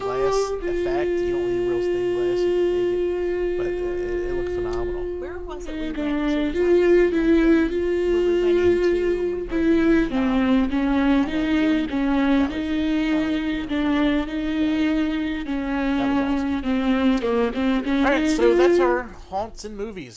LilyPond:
\new Staff \with { instrumentName = "viola" } { \time 4/4 \tempo 4 = 101 g'4 f'2.~ | f'1~ | f'4. dis'8 d'4 f'4 | e'4 f'2. |
e'4 c'4 cis'4 dis'4 | cis'4 dis'2 d'4 | dis'2 cis'2 | c'4 ais8 c'8 cis'8 dis'8 f'4 | }